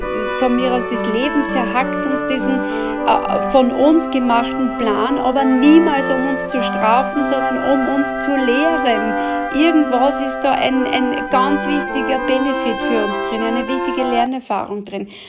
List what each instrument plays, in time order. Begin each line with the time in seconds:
0.00 bassoon B3, clarinet F#4, oboe B4, flute D5
0.57 bassoon F#3, oboe A4
0.91 bassoon G3
1.18 bassoon A3, clarinet E4, flute C#5
1.46 bassoon G3
1.77 bassoon F#3, clarinet D4, flute D5
2.07 bassoon D3
2.37 bassoon G3, oboe G4, flute B4
2.67 bassoon A3
2.96 bassoon B3, flute D5
3.26 bassoon G3, clarinet B3
3.54 clarinet C4, bassoon C4, flute E5
4.19 bassoon C3
4.75 bassoon C4
5.06 bassoon B3
5.34 bassoon A3, oboe A4
5.62 bassoon G3
5.95 bassoon F3, flute D5
6.49 oboe G4
6.55 bassoon G3, clarinet B3
7.11 bassoon C3, clarinet C4, flute E5
8.29 clarinet D4, flute G5
8.35 bassoon B3
8.65 clarinet C4
8.90 clarinet D4, flute F5
9.48 bassoon C4, clarinet C4, flute E5
10.41 flute F5
10.69 bassoon B3, clarinet D4, flute G5
11.26 bassoon G3, clarinet G4, oboe B4
11.61 clarinet F4
11.86 bassoon A3, clarinet E4, oboe C5
12.14 bassoon B3, clarinet D4
12.46 bassoon C4, clarinet E4
12.77 bassoon D4, clarinet F4
13.07 bassoon E4, clarinet G4
13.35 bassoon C4, clarinet E4
13.66 clarinet F4, bassoon F4, flute A5
13.94 bassoon E4, flute G5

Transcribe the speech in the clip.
von mir aus das Leben zerhackt uns diesen äh, von uns gemachten Plan, aber niemals um uns zu strafen, sondern um uns zu lehren. Irgendwas ist da ein, ein ganz wichtiger Benefit für uns drin, eine wichtige Lernerfahrung drin.